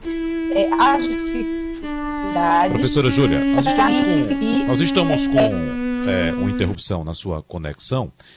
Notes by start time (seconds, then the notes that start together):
0.04 E4
1.81 D4
3.04 C#4
3.66 D4
4.28 C#4
5.50 B3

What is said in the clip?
é, as dificuldades. Professora Júlia, nós estamos com, nós estamos com é, uma interrupção na sua conexão.